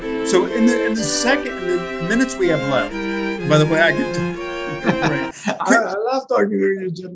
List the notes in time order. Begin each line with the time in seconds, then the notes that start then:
0.00 A3 C4 E4 A4
0.47 E4 A4 C5
0.96 B3 D4 G4 D5
1.45 C4 E5
2.41 G#3 C5 F5
2.67 D4
2.89 G3 E4 A#4 G5
3.37 F3 F4 G#4 G#5
3.63 G3 A#4
3.84 G#3 C5
4.10 F3
4.34 A#3 C#5 G5
4.81 C4 E4 C5
5.09 A#4